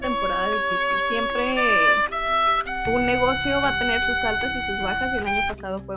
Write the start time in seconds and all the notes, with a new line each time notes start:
0.01 C#5
1.55 D5
2.11 E5
2.66 F#5
5.25 G5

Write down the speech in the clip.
temporada difícil. Siempre un negocio va a tener sus altas y sus bajas y el año pasado fue